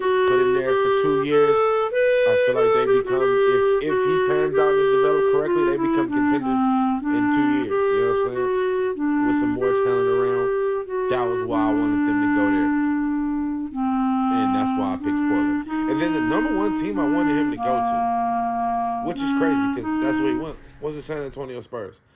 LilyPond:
\new Staff \with { instrumentName = "clarinet" } { \time 4/4 \tempo 4 = 94 fis'4 g'4 a'4 b'4 | a'8 g'16 fis'16 g'4 fis'4 g'4~ | g'8 f'8 e'8 d'8 c'4 d'4 | g'4 fis'4 d'4 g'4~ |
g'4 fis'4 d'2~ | d'4. c'2 d'8~ | d'8 dis'2 d'4 ais8~ | ais2 cis'4 dis'4 | }